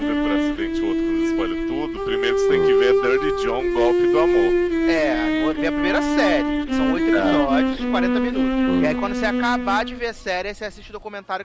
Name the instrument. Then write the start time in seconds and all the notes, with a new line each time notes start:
viola
0.00 D4
0.57 E4
1.95 G4
3.59 F4
4.70 E4
4.97 D#4
5.56 D4
6.67 C4
6.95 E4
7.22 D4
7.46 C4
7.79 B3
8.34 C4
8.88 B3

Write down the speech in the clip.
ver por acidente o outro quando spoiler tudo. Primeiro você tem hum. que ver Dirty John, Golpe do Amor. É, vou ver a primeira série. São oito tá. episódios de 40 minutos. Hum. E aí, quando você acabar de ver a série, você assiste o documentário,